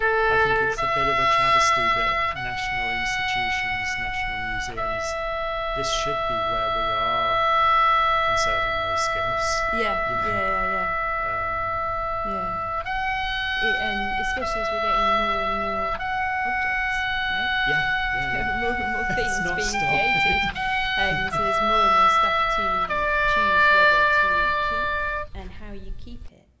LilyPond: \new Staff \with { instrumentName = "oboe" } { \time 4/4 \tempo 4 = 76 a'4 e''2 fis''4~ | fis''2 e''2~ | e''1~ | e''1~ |
e''16 fis''2 e''4.~ e''16~ | e''16 fis''2.~ fis''8.~ | fis''4 g''4 fis''4 e''4~ | e''4 d''2. | }